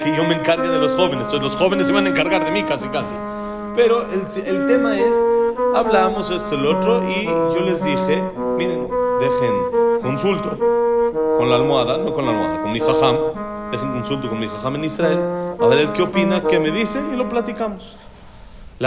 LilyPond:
\new Staff \with { instrumentName = "bassoon" } { \time 4/4 \tempo 4 = 108 dis'4 c'4 gis4 cis'4 | dis'4 gis2. | cis'4 ais4 b8 a8 gis4 | fis4 e4 fis4 b,4 |
b4. ais8 gis4 ais4 | dis2 dis'4 dis4 | gis2. f4 | ais8 gis8 g8 dis8 gis2 | }